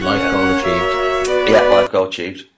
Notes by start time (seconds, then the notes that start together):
0.00 A#3 C#4 C#5 F#5
0.62 F#4 E5
1.25 B3 B4 D5